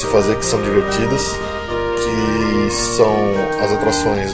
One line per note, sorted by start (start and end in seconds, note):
0.00 0.41 D#3
0.00 1.65 G4
0.00 4.15 A#4
0.00 1.66 D#5
0.41 0.81 F3
0.81 1.23 G3
1.25 1.67 G#3
1.66 2.49 A#3
1.66 3.32 F4
1.66 3.33 D5
2.49 3.31 A#2
3.31 4.15 D#3
3.31 3.73 D#4
3.31 4.15 G5
3.74 4.15 D4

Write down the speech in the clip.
se fazer que são divertidas. Que são as atrações